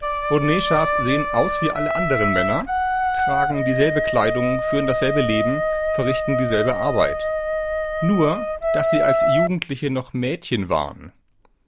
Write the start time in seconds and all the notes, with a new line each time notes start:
0.01 D5
1.74 E5
2.66 F#5
3.52 D#5
8.60 E5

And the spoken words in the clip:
Burneshas sehen aus wie alle anderen Männer, tragen dieselbe Kleidung, führen dasselbe Leben, verrichten dieselbe Arbeit. Nur dass sie als Jugendliche noch Mädchen waren.